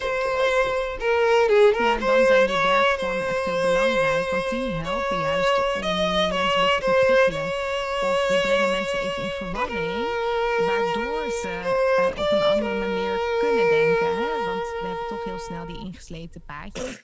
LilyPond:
\new Staff \with { instrumentName = "violin" } { \time 4/4 \tempo 4 = 121 c''2 ais'4 gis'8 ais'8 | c''4 cis''4 c''2~ | c''4.~ c''16 cis''2 dis''16~ | dis''8. cis''4 c''4 cis''4~ cis''16~ |
cis''2.~ cis''16 b'16 ais'8~ | ais'2.~ ais'8 c''8~ | c''8 d''4 ais'2~ ais'8~ | ais'1 | }